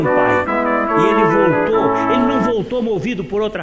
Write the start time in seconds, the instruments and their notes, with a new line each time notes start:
0.00 bassoon B3, saxophone D4, trumpet F#4 D5
0.45 bassoon G#3, saxophone B3, trumpet E4 E5
0.65 trumpet D5
0.87 bassoon A3, saxophone E4, trumpet C#5
1.09 trumpet A4
1.29 bassoon E3, trumpet B4
1.48 saxophone D4, trumpet G#4
1.71 bassoon A2, saxophone C#4, trumpet E4 A4